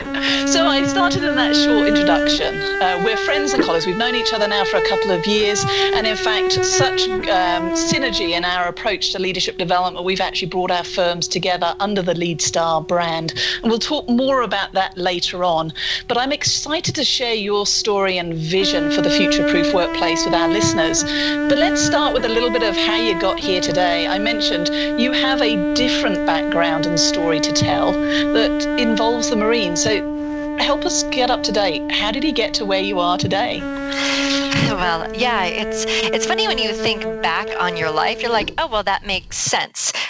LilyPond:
\new Staff \with { instrumentName = "cello" } { \time 4/4 \tempo 4 = 50 cis'4 d'4 g'4 a'4~ | a'8 g'8 fis'4 e'4 fis'4~ | fis'1~ | fis'2.~ fis'8 d'8~ |
d'8 e'4 d'4 e'4 d'8~ | d'1~ | d'1 | cis'4 a2. | }